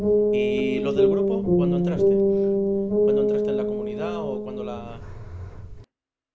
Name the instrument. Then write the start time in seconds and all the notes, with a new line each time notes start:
tuba
0.00 G#3
0.95 G3
1.46 F3
1.97 G3
2.89 G#3